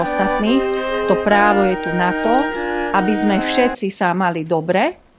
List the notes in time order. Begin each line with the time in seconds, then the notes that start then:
0.00 B3 D4 D5 G5
0.43 C4 G4 C5 D#5
0.86 G#4
1.27 D4 F4 A#4 F5
1.68 D#4 G5
2.51 D4 F4 G#5
2.92 D#4 F#5
3.34 C4 G#4